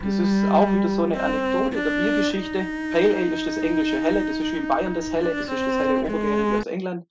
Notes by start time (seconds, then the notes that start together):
0.02 G3
1.14 C4
1.75 D4
2.32 D#4
5.21 D4
5.47 C4
6.08 G#3